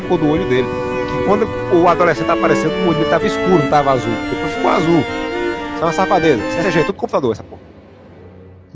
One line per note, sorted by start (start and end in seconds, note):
0.00 1.58 B2
0.00 2.12 D4
0.00 1.84 F#4
0.00 2.13 B4
1.58 2.11 B3
1.84 2.11 G#4
2.14 2.38 A3
2.14 2.66 E4
2.14 4.25 A4
2.14 2.65 C#5
2.38 2.65 G3
2.65 2.95 F#3
2.65 3.19 A3
2.65 3.18 D5
2.97 3.18 D3
3.18 3.71 A3
3.18 3.73 C#4
3.18 3.71 E5
3.71 3.99 D4
3.71 4.54 D4
3.71 5.84 F5
4.00 4.24 C4
4.24 4.51 A#3
4.24 6.38 A#4
4.52 4.78 A3
4.52 4.78 C4
4.78 5.07 A#3
4.78 5.04 D4
5.07 5.32 C4
5.07 5.30 D#4
5.30 5.59 D4
5.30 5.57 F4
5.58 5.86 A#3
5.58 5.84 D4
5.84 6.90 D#4
5.84 6.12 D#4
5.84 6.37 G5
6.13 6.37 D4
6.37 6.90 C4
6.37 6.90 C5
6.37 6.90 A5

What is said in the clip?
cor do olho dele. Que quando o adolescente apareceu, o olho dele tava escuro, não tava azul. Depois ficou azul. Isso é uma safadeza. Isso é CG, é tudo computador, essa porra.